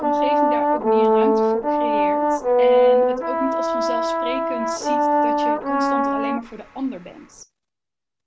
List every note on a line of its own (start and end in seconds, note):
0.00 0.80 D4
0.82 1.62 A3
1.62 2.41 D4
2.41 3.20 B3
3.20 4.80 E4
4.81 5.61 D4
5.62 6.42 C#4